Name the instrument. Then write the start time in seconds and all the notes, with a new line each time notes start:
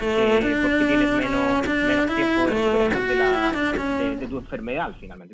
cello
0.00 A3
0.41 D4
1.22 C#4
1.66 D4
2.07 E4
2.48 A3
2.93 F#4
3.33 E4
3.53 D4
3.77 C#4